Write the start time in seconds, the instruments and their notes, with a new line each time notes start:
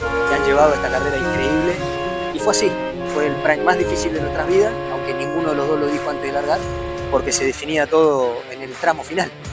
0.00 tuba A#3, saxophone C#4, oboe F4, clarinet A#4
0.28 tuba G#3
0.57 tuba F#3, oboe F#4
1.18 tuba F3, saxophone D#4, clarinet C5
1.46 tuba D#3
1.73 tuba C#3, saxophone F4, oboe G#4, clarinet C#5
2.03 tuba F#3
2.35 tuba G#3, saxophone D#4, clarinet C5
2.63 tuba F#3
2.92 tuba F3, saxophone F4, clarinet C#5
3.27 tuba C#3
3.52 tuba G#3, saxophone F#4, clarinet C5
3.82 saxophone D#4
4.12 tuba C#3, saxophone F4, clarinet C#5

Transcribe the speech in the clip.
que han llevado esta carrera increíble. Y fue así, fue el prime más difícil de nuestras vidas, aunque ninguno de los dos lo dijo antes de largar, porque se definía todo en el tramo final,